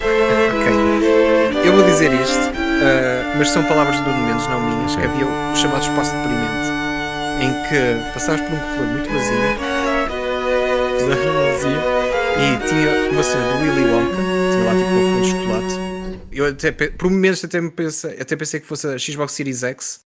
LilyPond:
<<
  \new Staff \with { instrumentName = "violin" } { \time 4/4 \tempo 4 = 119 e''2 c''4 d''4 | e''8 f''8 g''4 f''2~ | f''2 fis''2~ | fis''1~ |
fis''2 gis''4 fis''8 e''8 | dis''2 cis''4 dis''4 | f''4 fis''4 gis''2 | ais''1 | }
  \new Staff \with { instrumentName = "violin" } { \time 4/4 c''4 b'4 a'4 g'4~ | g'4 a'2.~ | a'1~ | a'1~ |
a'2 b'4 cis''4 | b'2 cis''4 b'4~ | b'4 ais'4 dis''4 cis''4~ | cis''1 | }
  \new Staff \with { instrumentName = "viola" } { \time 4/4 a'4 e'2 d'4 | c'8 d'8 e'4 d'2~ | d'1~ | d'1~ |
d'2. cis'4 | fis'1 | gis'4 fis'2 f'4 | fis'1 | }
  \new Staff \with { instrumentName = "cello" } { \time 4/4 a4 gis4 a4 b4 | c'4 cis'4 d'2 | d1~ | d1 |
d'2 gis4 ais4 | b2 ais4 b4 | ais8 gis8 dis'4 b4 cis'4 | fis1 | }
>>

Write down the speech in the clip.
ok. Eu vou dizer isto, ah, mas são palavras do Nuno Mendes, não minhas, que Ok. havia o chamado espaço deprimente, em que passavas por um corredor muito vazio, passavas por um vazio, e tinha uma cena do Willy Wonka, tinha lá tipo uma fonte de chocolate. Eu até, por momentos até, me pensei, até pensei que fosse a Xbox Series X,